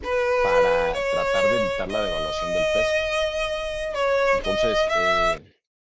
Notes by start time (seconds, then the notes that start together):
0.03 B4
0.93 C#5
1.89 D#5
3.94 C#5
4.43 D#5
4.89 E5